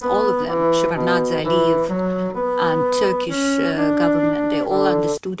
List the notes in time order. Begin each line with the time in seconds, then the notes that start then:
0.01 B3
0.46 E3
0.94 B2
1.43 E3
1.88 F#3
2.33 B3
3.28 C#4
3.75 D4
4.69 D3